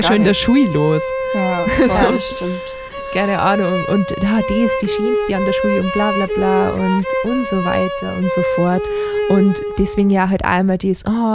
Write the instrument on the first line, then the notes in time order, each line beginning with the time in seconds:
violin
0.00 C5
2.91 C#5
4.35 C5
4.85 G#4
5.33 C5
5.82 C#5
6.28 G#4
6.78 A#4
7.02 C5
7.26 C#5
8.21 C5
8.69 G#4